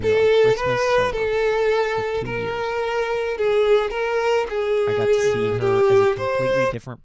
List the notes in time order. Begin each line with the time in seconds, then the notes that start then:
0.02 A4
0.56 B4
1.12 A4
2.25 A#4
3.37 G#4
3.90 A#4
4.49 G#4
5.60 G4
6.17 C5